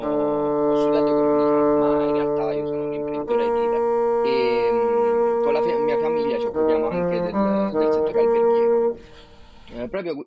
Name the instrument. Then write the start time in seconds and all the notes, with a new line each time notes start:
bassoon
0.00 D3
3.27 A#3
6.53 D#3
6.90 F3
7.32 G3
7.71 D#3
8.12 A#3